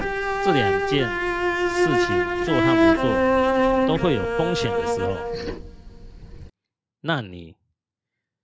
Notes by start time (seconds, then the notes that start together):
0.00 G4
0.98 F4
2.47 E4
2.95 C4
3.96 A#3